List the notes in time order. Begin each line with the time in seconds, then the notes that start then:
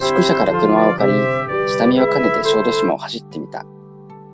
0.00 C4 E4 G4 C5
0.48 F3 F4 A4
0.72 B4 D5
0.97 C3 G4 C5 E5
1.47 G3 B4 D5
1.94 G#3 E4 E5
2.42 A3 A4 C5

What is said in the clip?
宿舎から車を借り、下見を兼ねて小豆島を走ってみた。